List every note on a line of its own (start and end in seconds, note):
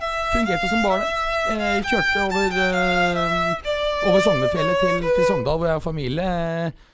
0.00 0.45 E5
0.45 0.90 F5
0.90 1.58 E5
1.58 1.81 F5
1.83 2.29 G5
2.30 2.50 A5
2.50 2.72 G5
2.72 3.15 F5
3.15 3.60 E5
3.64 4.55 D5
4.55 5.01 C#5
5.01 5.47 B4